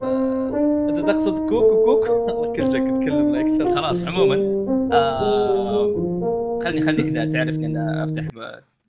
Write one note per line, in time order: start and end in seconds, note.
0.01 0.52 C4
0.52 1.02 D4
1.02 1.54 D#4
1.58 2.06 A3
2.06 2.57 A#3
2.58 3.10 C4
3.10 3.35 D4
3.35 3.61 D#4
3.64 3.88 F4
3.88 4.14 F3
4.15 4.66 G3
4.66 4.89 C4
4.89 5.15 A#3
5.19 5.45 G#3
5.45 5.68 G3
5.68 5.94 G#3
5.96 6.21 F3
6.21 6.69 A#3
6.69 8.24 D#3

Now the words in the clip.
أنت تقصد كوكو كوكو؟ الله كل زك تكلمنا أكثر. خلاص عموما. آه خلني خلني كذا تعرفني أنا أفتح ب...